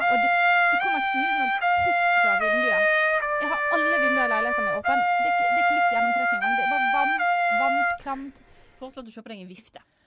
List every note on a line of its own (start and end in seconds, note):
0.00 0.80 F5
0.80 1.60 G5
1.61 2.40 F5
2.40 3.20 D#5
3.21 4.81 D5
4.84 6.41 F5
6.41 7.19 G5
7.19 7.99 F5